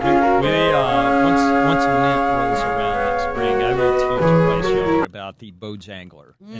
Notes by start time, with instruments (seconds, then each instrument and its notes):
0.00 double bass C#4, viola F4, flute G#4 F5
0.21 viola F#4, flute A#4
0.42 double bass G#3, viola G#4, flute C5 D#5
0.84 double bass C#4, flute C#5 F5
2.52 double bass G#3
2.93 double bass B3
3.35 double bass A#3, viola F#4, flute F#5
3.75 double bass B3, flute B4 D#5
4.20 double bass E3, viola G#4, flute C#5
4.60 double bass F#3, viola F#4, flute A#4
4.85 viola E4